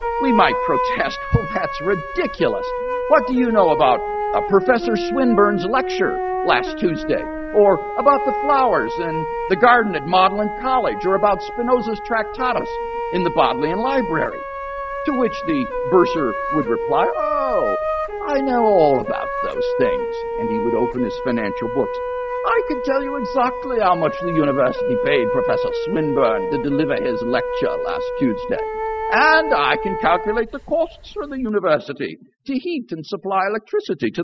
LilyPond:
\new Staff \with { instrumentName = "flute" } { \time 4/4 \tempo 4 = 63 ais'8 b'8 cis''4. b'4 ais'8 | gis'8. fis'16 f'4 fis'4 dis'4 | gis'4 ais'4 gis'2~ | gis'4 ais'2 cis''4~ |
cis''8 b'8 cis''8 ais'8 dis''4 gis'4 | cis''8 b'8 ais'4 b'2~ | b'4 cis''4 b'4 ais'4 | b'2 a'2 | }